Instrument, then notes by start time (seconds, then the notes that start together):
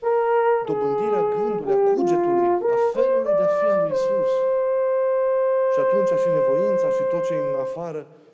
horn
0.02 A#4
0.65 G#4
1.65 G4
1.97 F4
2.61 A#4
2.95 C5
3.25 D5
3.90 C5